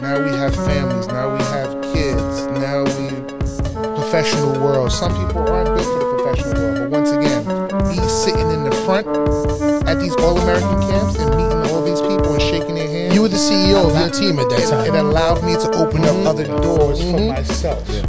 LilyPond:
\new Staff \with { instrumentName = "bassoon" } { \time 4/4 \tempo 4 = 113 cis'4 fis4 gis4 cis4~ | cis2. a4~ | a4 gis4 a4 b4 | cis'4 d'4 fis8 g8 a4~ |
a4 d4 d'8 cis'8 b8 a8 | g4 a4 d2~ | d4 d'4. cis'8 b8 a8 | g8 e8 a4 a,4 d4 | }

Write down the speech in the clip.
Now we have families, now we have kids, now we professional world. Some people aren't built for the professional world, but once again, me sitting in the front at these all American camps and meeting all these people and shaking their hands. You were the CEO of your team at that it, time. It allowed me to open up mm-hmm. other doors for mm-hmm. myself,